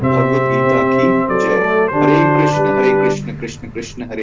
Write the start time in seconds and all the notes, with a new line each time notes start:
0.00 C3 C4 G4 E5
0.63 C4
1.27 F#3 A4 D5
1.61 A3
1.88 D3 D4 G4 C5
2.22 F#4
2.52 G3 G4 B4